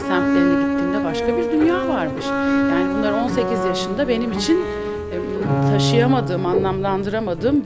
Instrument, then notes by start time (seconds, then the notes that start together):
double bass
0.00 C#4
1.07 A#3
1.63 C4
2.19 C#4
3.29 F#3
4.35 G#3
5.44 C#3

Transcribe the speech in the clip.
semtlerine gittiğimde başka bir dünya varmış. Yani bunlar 18 yaşında benim için taşıyamadığım, anlamlandıramadığım